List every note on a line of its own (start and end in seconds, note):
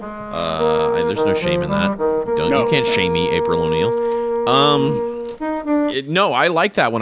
0.00 0.57 G#3
0.57 1.14 A#3
1.14 1.40 D#3
1.40 1.67 F3
1.67 1.96 G3
1.97 2.25 D#3
2.25 5.36 A#3
5.40 5.64 D#4
5.64 5.93 D4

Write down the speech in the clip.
Uh, I, there's no shame in that. Don't no, you can't no. shame me, April O'Neil. Um, it, no, I like that one.